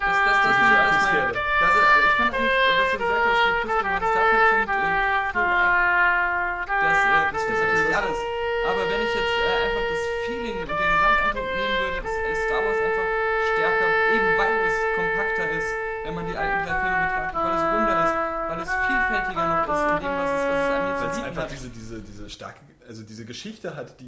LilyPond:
\new Staff \with { instrumentName = "oboe" } { \time 4/4 \tempo 4 = 90 g'2 d''4. c''8~ | c''8 ais'4 a'16 g'16 a'4 g'4 | f'2 g'4 a'4 | ais'1 |
d''4 c''4 a'2~ | a'1~ | a'8 g'8 fis'4 e'2 | fis'4 e'8 d'8 cis'2 | }